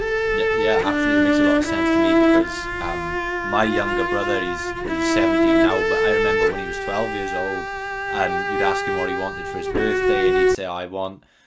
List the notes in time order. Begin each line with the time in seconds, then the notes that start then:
0.00 A4
0.82 D4
1.65 E4
2.41 F4
4.87 E4
5.68 A4
6.50 G4
9.77 F#4